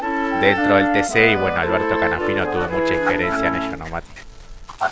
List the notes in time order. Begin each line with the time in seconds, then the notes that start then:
0.00 C#4 E4 A4 A5
0.30 G5
0.53 D4 F5
1.07 G#3 B3 B4 E5
1.35 D5
1.61 A3 E4 A4 C5
2.14 D3 F4 B4
2.42 B3 G#4 C5
2.56 F#4 D5
2.67 E3 E4 G#4 B4
2.98 D4
3.20 A2 C#4 E4 A4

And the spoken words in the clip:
dentro del TC y bueno, Alberto Canapino tuvo mucha injerencia en ello, ¿no, Mati?